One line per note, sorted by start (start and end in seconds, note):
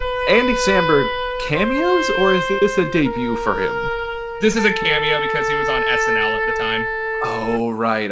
0.00 1.51 B4
1.53 3.03 C5
3.03 4.55 A#4
4.55 7.59 A4